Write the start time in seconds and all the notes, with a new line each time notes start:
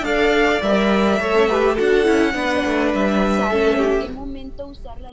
0.00 D4 A4 D5 F5
0.62 G3 A#4 E5
1.20 A3 A4 C#5
1.49 G4 B4
1.73 F#4 A4 F#5
1.80 D4
2.04 C#4 E4
2.33 B3 D4 B4
2.65 A3
2.93 G3 E5
3.49 A3 C#4 A4
3.77 G4